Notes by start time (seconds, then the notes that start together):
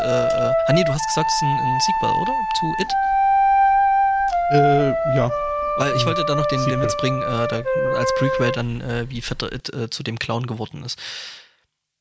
0.00 E5
0.97 A5
2.87 G5
4.30 F5
4.78 E5
5.27 D5
7.64 C5